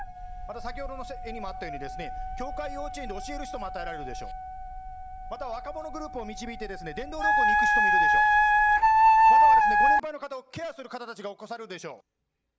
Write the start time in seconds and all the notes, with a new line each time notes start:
0.00 F#5
7.19 G#5
8.80 A5
9.59 G#5